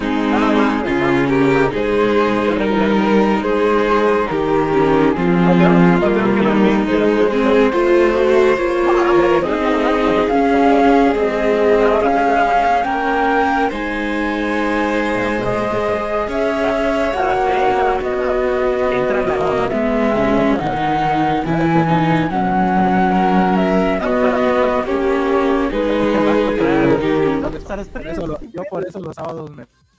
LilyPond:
<<
  \new Staff \with { instrumentName = "flute" } { \time 4/4 \tempo 4 = 70 gis'4. ais'8 c''4 ais'4 | c''4 ais'4 gis'4 ais'4 | c''2 cis''4 dis''4 | f''4 dis''4 f''4 g''4 |
gis''2 dis''4 e''4 | fis''4 dis''2 e''4 | fis''4 gis''4 fis''4. e''8 | dis''4 cis''4 b'4 ais'4 | }
  \new Staff \with { instrumentName = "violin" } { \time 4/4 dis'4 f'8 g'8 gis'4 ais'4 | gis'4 g'4 f'4. dis'8~ | dis'8 gis'8 c''4. ais'8 gis'4~ | gis'2. ais'4 |
c''2. cis''4~ | cis''4 b'2.~ | b'2. ais'4 | fis'4 g'4 gis'4. g'8 | }
  \new Staff \with { instrumentName = "viola" } { \time 4/4 c'4 cis'4 dis'2~ | dis'4. cis'8 c'4 ais4 | gis8 c'8 f'8 fis'8 f'4 dis'4 | cis'4 gis4 cis'2 |
dis'2 gis'2 | fis'2. b8 cis'8 | dis'4 e'8 dis'8 cis'2 | b4 cis'4 dis'4 e'8 dis'16 cis'16 | }
  \new Staff \with { instrumentName = "cello" } { \time 4/4 gis4 cis4 gis4 g4 | gis4 dis4 f4 g4 | gis4 a4 ais4 c'4 | cis'4 c'4 cis'4 ais4 |
gis2. cis'4 | ais4 b4. ais8 gis4 | dis4 e4 fis2 | b4 ais4 gis4 cis8 dis8 | }
>>